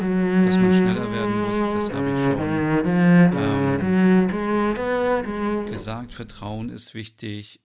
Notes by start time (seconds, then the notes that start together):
0.00 F#3
0.94 G#3
1.91 C#3
2.37 D#3
2.84 F3
3.32 C#3
3.81 F#3
4.31 G#3
4.76 B3
5.24 G#3